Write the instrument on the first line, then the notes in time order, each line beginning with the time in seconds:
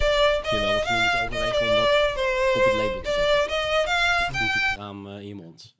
violin
0.00 D5
0.44 D#5
0.84 F5
1.31 D#5
1.52 D5
2.15 C5
3.04 D5
3.48 D#5
3.86 F5
4.33 G5